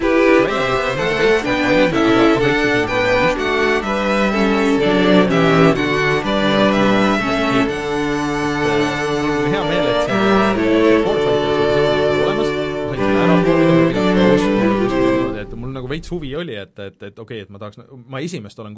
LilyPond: <<
  \new Staff \with { instrumentName = "violin" } { \time 4/4 \tempo 4 = 125 b'4 e''4 fis''4 g''4 | e''4 fis''4 g''4 fis''4 | e''2 d''4 e''4 | fis''4 d''4 e''2 |
fis''1 | d''4 e''4 cis''4 d''4~ | d''2. b'4 | c''4 d''8 c''8 b'4 c''4 | }
  \new Staff \with { instrumentName = "violin" } { \time 4/4 g'4 c''2 b'4 | a'2 b'4 fis'4 | b'4 a'2 g'4 | fis'4 b'2 a'4~ |
a'1~ | a'4 ais'4 a'2~ | a'2. g'4~ | g'4 a'4. g'4. | }
  \new Staff \with { instrumentName = "viola" } { \time 4/4 e'4 g'4 a'4 d'4 | e'4 d'2.~ | d'4 cis'4 d'4 cis'4 | d'2. cis'4 |
d'1~ | d'4 g'4 e'4 fis'4~ | fis'2. d'4 | e'4 d'4. e'16 f'16 e'4 | }
  \new Staff \with { instrumentName = "cello" } { \time 4/4 e'8 d'8 c'8 b8 a4 b4 | cis'4 d'4 b4 a4 | g2 fis4 e4 | d4 g2 a4 |
d1 | ais4 g4 a4 d4~ | d2. g8 f8 | e4 fis4 g4 c4 | }
>>